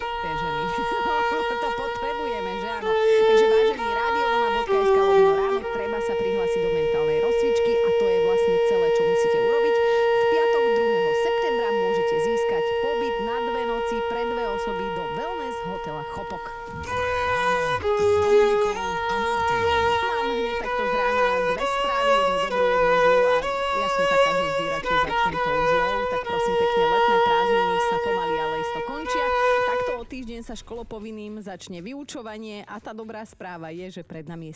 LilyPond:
\new Staff \with { instrumentName = "violin" } { \time 4/4 \tempo 4 = 64 ais'2. a'4 | ais'4 g'4 ais'2~ | ais'1~ | ais'1~ |
ais'2 b'4 gis'4 | ais'2 b'4 cis''4 | b'4 cis''4. b'16 ais'16 b'4 | ais'2. b'4 | }